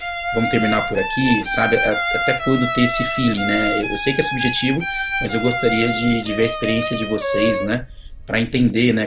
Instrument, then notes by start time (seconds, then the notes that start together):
violin
0.00 F5
0.94 A5
1.45 G5
1.91 F5
2.39 E5
3.36 F5
3.82 G#5
4.80 G5
5.28 F5
6.25 D#5
7.21 C#5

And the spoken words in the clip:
vamos terminar por aqui, sabe? Até quando ter esse feeling, né? Eu, eu sei que é subjetivo, mas eu gostaria de, de ver a experiência de vocês, né? Para entender, né?